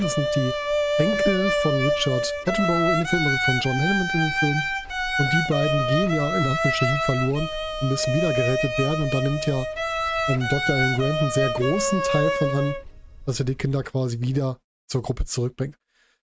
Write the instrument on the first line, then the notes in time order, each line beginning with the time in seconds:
violin
0.00 D5
2.46 E5
3.04 F#5
3.63 G5
4.89 F#5
5.51 D#5
6.08 E5
7.34 D#5
9.75 E5
10.40 F#5
10.99 D#5
11.60 C#5